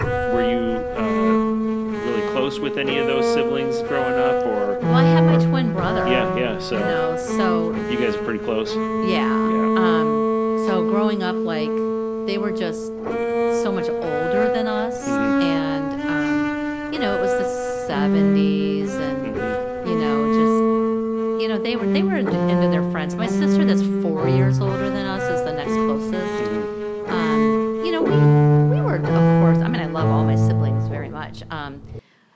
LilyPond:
\new Staff \with { instrumentName = "double bass" } { \time 4/4 \tempo 4 = 62 b4 a4 gis4 ais4 | b4 e4 fis4 b8 a8 | gis4 a2.~ | a4. ais4 b4 cis'8~ |
cis'8 d'4 b4 g4 c'8 | b8 a2 g8 f4 | g4 c8 c'8 b8 a8 gis4 | a4 d4 e4 a,4 | }